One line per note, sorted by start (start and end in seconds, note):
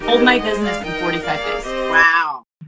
0.00 0.40 D#4
0.00 0.38 G4
0.00 0.40 A#4
0.00 0.63 D#5
0.38 0.81 G#3
0.38 0.79 G#4
0.38 0.60 C5
0.60 0.81 D5
0.60 0.83 F5
0.81 1.24 D#4
0.81 1.41 A#4
0.81 1.22 D#5
0.81 1.22 G5
1.22 1.64 A#3
1.22 1.63 D5
1.22 1.63 F5
1.41 1.61 G#4
1.63 2.03 C4
1.63 2.03 G4
1.63 2.03 C5
1.63 2.03 D#5